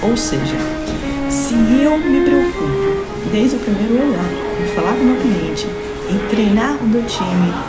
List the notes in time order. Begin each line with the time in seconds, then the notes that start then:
0.00 D#4
1.00 C#4
1.51 D#4
2.02 F4
2.54 G4
3.07 G#4